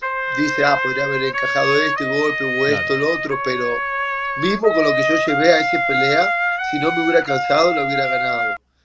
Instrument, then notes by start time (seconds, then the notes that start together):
trumpet
0.02 C5
1.33 C#5
1.96 D#5
3.29 C#5
4.63 D#5
5.27 F5
6.58 F#5
7.27 F5